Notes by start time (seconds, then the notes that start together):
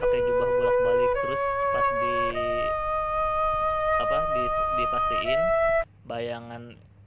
0.00 B4
1.14 C#5
2.33 D#5
5.24 E5